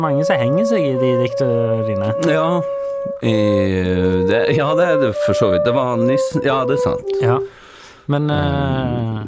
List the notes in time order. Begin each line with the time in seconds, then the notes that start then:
0.00 C#5
0.93 C5
1.29 C#5
3.22 C5
3.73 A#4
4.66 C5
5.13 D5
5.90 C5
6.32 B4
6.48 A4
6.58 B4
7.03 G4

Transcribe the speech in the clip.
mange som henger seg i de diktene dine. Ja, i, det, ja, det er det for så vidt. Det var nissen Ja, det er sant. Ja. Men eh,